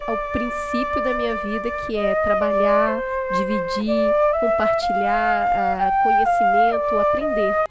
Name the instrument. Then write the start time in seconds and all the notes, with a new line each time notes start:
flute
0.00 D5
1.93 D#5
2.40 D5
2.87 C5
3.87 D5
4.32 E5
4.80 F5
5.77 G5
6.25 F5
6.71 D5
7.20 D#5